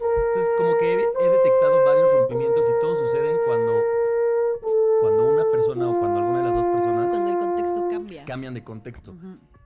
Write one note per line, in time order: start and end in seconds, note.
0.00 1.14 A#4
1.14 2.30 C5
2.31 4.62 A#4
4.62 5.75 A4
5.75 8.06 F4